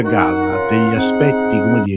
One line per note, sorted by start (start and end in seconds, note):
0.00 0.49 D#4
0.00 0.50 F#4
0.00 0.92 A#4
0.00 1.86 F#5
0.50 0.93 C#4
0.50 0.96 F4
0.93 1.86 C4
0.93 1.86 D#4
0.93 1.86 G#4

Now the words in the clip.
a galla degli aspetti, come dire,